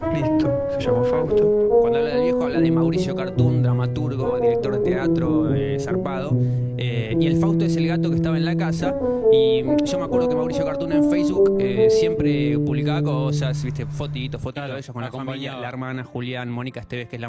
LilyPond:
\new Staff \with { instrumentName = "tuba" } { \time 4/4 \tempo 4 = 143 e'8 dis'8 cis'4 b4 gis4 | ais4 b4 e4 fis4 | b,2 b8 ais8 gis8 fis8 | e8 dis8 cis4 fis4 b,4~ |
b,4 e2.~ | e4 cis'8 b8 a4 d'8 cis'8 | b4 cis'4 d'4 g4 | a4 d2. | }